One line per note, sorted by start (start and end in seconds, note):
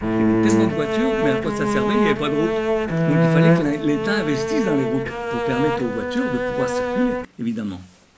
0.01 0.70 A2
0.70 1.43 A3
1.44 2.16 G#3
2.16 2.88 A3
2.89 3.61 E3
3.61 5.05 A3
5.08 5.80 A#3
5.80 7.25 B3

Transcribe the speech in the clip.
Il y avait tellement de voitures, mais à quoi ça servait? Il n'y avait pas de route. Donc, il fallait que l'État investisse dans les routes pour permettre aux voitures de pouvoir circuler, évidemment.